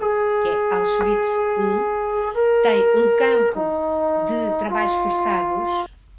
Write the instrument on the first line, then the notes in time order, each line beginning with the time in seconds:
trombone
0.00 G#4
2.34 A#4
3.55 D#4
4.69 F4